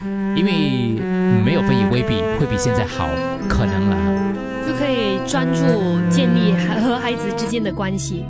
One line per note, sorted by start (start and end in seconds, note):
0.00 0.97 G3
0.99 1.44 F#3
1.44 1.93 G3
1.95 2.40 A3
2.40 2.89 B3
2.90 3.39 C4
3.40 4.35 G3
4.35 5.32 C4
5.33 5.78 E3
5.78 6.75 F3
6.79 7.51 A#3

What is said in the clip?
因为没有分，也未必会比现在好，可能啦。就可以专注建立孩和孩子之间的关系。